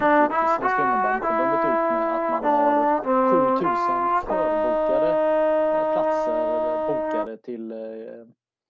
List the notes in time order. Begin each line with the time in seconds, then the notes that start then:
0.00 D4
0.30 E4
0.62 F#4
1.22 E4
2.42 D4
3.03 C4
3.63 F4
4.29 D#4